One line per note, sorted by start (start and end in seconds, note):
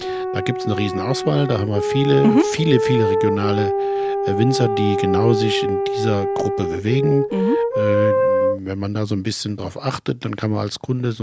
0.00 1.70 F#4
1.70 2.56 G#4
2.56 3.40 A4
3.40 6.83 G4
6.86 7.29 G#4
7.30 7.71 A#4
7.71 8.57 C5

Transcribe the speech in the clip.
Da gibt es eine Riesenauswahl, da haben wir viele, mhm. viele, viele regionale äh, Winzer, die genau sich in dieser Gruppe bewegen. Mhm. Äh, wenn man da so ein bisschen drauf achtet, dann kann man als Kunde so